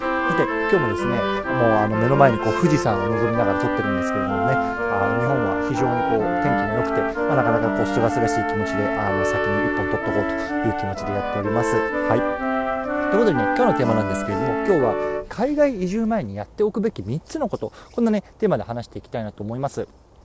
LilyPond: <<
  \new Staff \with { instrumentName = "flute" } { \time 4/4 \tempo 4 = 126 c''2 d''4 c''4~ | c''2 d''2 | dis''4 f''4 d''2 | g''4 f''4 e''4 d''4 |
e''8 f''16 g''16 f''4 e''4 d''4~ | d''4 e''4 fis''4 e''8 d''8 | c''4 d''4 e''4 d''4 | g''4 e''2 d''4 | }
  \new Staff \with { instrumentName = "oboe" } { \time 4/4 g'4 a'4 b'4 g'4 | a'8 ais'8 c''8 a'8 ais'8 gis'8 g'4~ | g'4 f'2. | ais'4 a'4. g'8 f'4 |
ais'4 a'2.~ | a'2. b'4 | a'4. g'4. fis'4 | g'8 a'8 b'4 a'2 | }
  \new Staff \with { instrumentName = "clarinet" } { \time 4/4 e'4. f'4 g'8 e'4 | f'2. d'4 | c'2 ais8 c'8 d'4~ | d'8 cis'8 d'4 cis'4 d'4~ |
d'2 cis'4 fis'4~ | fis'4 e'4 d'4 b4 | e'4 d'4 c'4 d'4~ | d'2 cis'4 fis'4 | }
  \new Staff \with { instrumentName = "bassoon" } { \time 4/4 c'8 b8 a4 g4 c4 | f8 g8 a8 f8 ais4 b4 | c'4 a4 ais2 | e4 f8 g8 a4 ais8 a8 |
g4 a2 d4 | d'4 cis'4 d'4 gis4 | a4 b4 c'2 | b8 a8 g4 a4 d4 | }
>>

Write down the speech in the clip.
さて今日もですねもうあの目の前にこう富士山を望みながら撮ってるんですけれどもねあの日本は非常にこう天気も良くて、まあ、なかなかこうすがすがしい気持ちであの先に1本撮っておこうと いう気持ちでやっております。はいということでね今日のテーマなんですけれども今日は 海外移住前にやっておくべき3つのことこんなねテーマで話していきたいなと思います。